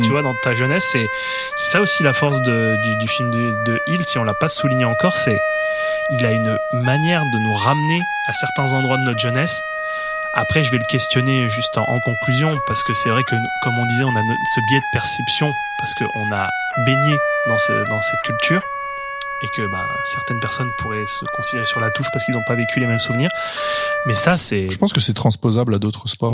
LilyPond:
\new Staff \with { instrumentName = "trumpet" } { \time 4/4 \tempo 4 = 79 c''2 d''4 dis''4 | d''2 dis''2~ | dis''4 gis''4 ais''8 gis''8 fis''4 | dis''2.~ dis''8 e''8~ |
e''8 cis''4 fis''4 a''4 gis''8~ | gis''4. fis''8 e''8 d''4 e''8 | d''8 cis''2.~ cis''8 | d''4 e''2 d''4 | }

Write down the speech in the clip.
tu vois, dans ta jeunesse. Et c'est ça aussi la force de, du, du film de, de Hill, si on l'a pas souligné encore, c'est il a une manière de nous ramener à certains endroits de notre jeunesse Après, je vais le questionner juste en, en conclusion parce que c'est vrai que, comme on disait, on a ce biais de perception parce qu'on a baigné dans ce dans cette culture et que bah, certaines personnes pourraient se considérer sur la touche parce qu'ils n'ont pas vécu les mêmes souvenirs. Mais ça, c'est Je pense que c'est transposable à d'autres sports.